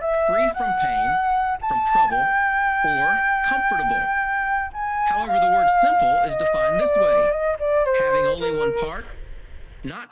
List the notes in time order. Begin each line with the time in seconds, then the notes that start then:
0.00 E5
0.53 F#5
1.61 A5
2.10 G5
4.73 G#5
5.26 F5
6.28 D#5
6.80 D5
7.30 D#5
7.59 D5
7.85 C5
8.39 A#4